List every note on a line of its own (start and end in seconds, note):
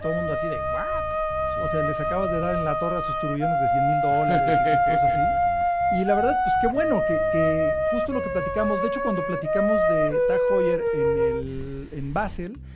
0.00 3.37 D#5
3.39 6.04 F5
6.04 6.71 F#5
6.73 8.08 D#5
8.09 9.42 C#5
9.42 10.10 D#5
10.10 10.77 B4
10.77 11.45 A#4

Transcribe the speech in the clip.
Todo el mundo así de, ¿what? Sí. O sea, les acabas de dar en la torre a sus turbillones de 100 mil dólares y cosas así. Y la verdad, pues qué bueno que, que justo lo que platicamos, de hecho cuando platicamos de Tag Heuer en, el, en Basel,